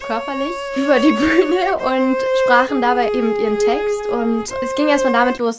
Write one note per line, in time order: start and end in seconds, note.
0.00 1.75 C#5
1.79 2.67 C5
2.67 4.47 G#4
4.49 5.38 C5